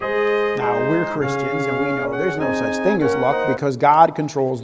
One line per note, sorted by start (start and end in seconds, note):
0.00 1.20 G#3
0.00 0.60 G#4
0.00 0.60 C5
0.00 0.60 D#5
0.60 1.21 D#4
0.60 3.00 G#4
0.60 1.20 C5
1.20 1.79 C#3
1.20 2.38 C#4
1.20 2.11 F5
1.79 2.39 C#4
2.11 2.40 F#5
2.38 2.99 C4
2.38 2.98 D#4
2.38 3.00 G#5
2.98 3.57 A#3
2.98 3.29 C#4
2.98 3.29 A#4
2.98 3.57 F#5
3.29 3.57 D#4
3.29 3.57 C5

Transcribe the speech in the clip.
Now, we're Christians and we know there's no such thing as luck because God controls